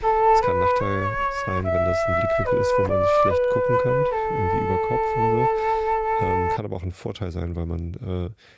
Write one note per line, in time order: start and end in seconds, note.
0.02 0.41 A4
0.41 0.80 B4
0.80 1.62 C#5
1.63 2.45 E5
2.45 2.86 B4
2.88 3.29 D5
3.29 4.11 B4
4.11 6.57 A4